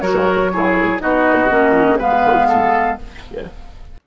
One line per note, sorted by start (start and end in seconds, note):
0.00 0.99 F#3
0.00 0.51 F#4
0.00 0.51 A#4
0.00 0.98 C#5
0.52 0.98 E4
0.52 1.01 G#4
0.98 1.50 B3
0.98 1.48 D#4
0.98 1.98 F#4
0.98 1.99 D#5
1.48 1.99 A#3
1.48 1.98 C#4
1.98 2.98 G#3
1.98 2.98 B3
1.98 2.47 B4
1.98 2.98 F5
2.48 2.97 A4